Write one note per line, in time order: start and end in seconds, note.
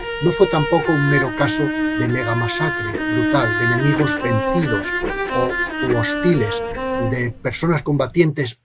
0.00 0.84 A#4
0.84 1.24 F4
1.24 2.09 D#4
2.09 2.94 F4
2.97 3.39 D#4
3.39 3.79 F4
3.79 4.00 D#4
4.01 4.20 D4
4.20 4.62 C4
4.65 4.83 D4
4.83 5.05 F4
5.09 5.29 G4
5.29 5.49 C4
5.49 5.70 F4
5.70 5.91 D#4
5.92 6.33 D4
6.33 6.75 A#3
6.75 7.17 C4